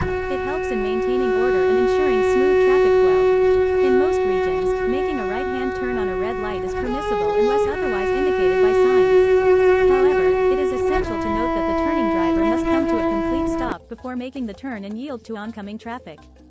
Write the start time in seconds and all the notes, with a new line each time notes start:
0.01 F#4
6.85 G#4
7.71 F#4
11.03 E4